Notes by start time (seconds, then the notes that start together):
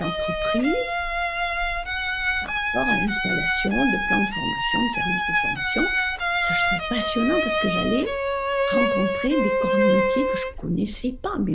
0.00 D#5
0.63 F5
1.85 F#5
2.47 G#5
3.07 F#5
3.71 G#5
4.31 A#5
4.93 G#5
5.55 F#5
6.19 F5
6.79 D#5
8.06 C#5
9.29 C5